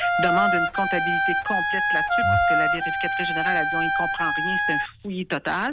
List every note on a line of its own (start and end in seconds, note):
0.00 0.69 F5
0.74 1.43 G5
1.44 2.08 G#5
2.08 2.77 F5
2.78 4.16 G5
4.16 4.85 G#5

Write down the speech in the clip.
demande une comptabilité complète là-dessus, parce que la vérificatrice générale a dit on y comprend rien, c'est un fouillis total.